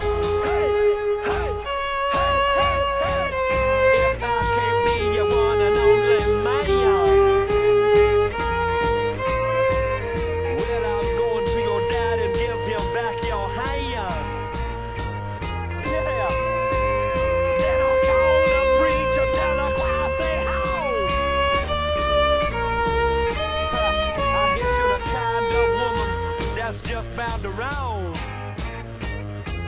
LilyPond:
\new Staff \with { instrumentName = "violin" } { \time 4/4 \tempo 4 = 72 gis'2 cis''2 | c''4 ais'4 gis'2 | g'4 gis'4 ais'4 c''4 | ais'1~ |
ais'2. c''4~ | c''1~ | c''4 cis''4 d''4 ais'4 | dis''4 cis''8 b'8 ais'2 | }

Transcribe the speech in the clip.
Hey, hey, hey, hey, hey. If I can't be your one and only man. Well, I'm going to your dad and give him back your hand. Yeah. Then I'll call the preacher, tell the choir stay home. I guess you're the kind of woman that's just bound to roam.